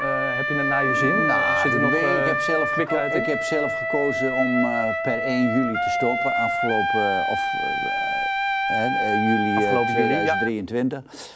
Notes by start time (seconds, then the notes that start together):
0.00 D5
2.88 E5
5.73 F5
6.68 G5